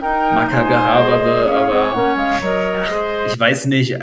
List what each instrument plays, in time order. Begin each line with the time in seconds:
0.00 clarinet D#4, bassoon D#4, oboe A#4, flute G5
0.49 bassoon G#3, oboe C5, flute G#5
0.96 clarinet G#4, flute D#5
1.44 bassoon C#4, oboe C#5, flute F5
1.69 bassoon C4, flute F#5
1.82 flute G#5
1.92 bassoon A#3, clarinet C#4, flute F#5
2.15 bassoon G#3, flute F5
2.40 bassoon F#3, clarinet A#4, flute D#5
2.88 bassoon G#3, clarinet G#4, oboe C5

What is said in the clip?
Mackergehabere, aber ja, ich weiß nicht.